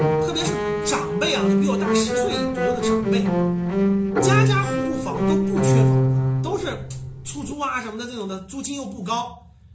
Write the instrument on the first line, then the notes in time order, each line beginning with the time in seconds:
double bass
0.00 D#3
0.45 G#3
1.37 G3
1.85 A3
2.07 B3
2.32 C4
2.55 B3
2.81 A3
3.03 G3
3.26 F3
3.70 G3
4.18 C3
4.63 C4
5.18 G3
5.58 C3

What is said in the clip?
特别是长辈啊，就比我大十岁左右的长辈，家家户户房都不缺房子，都是出租啊什么的这种的，租金又不高。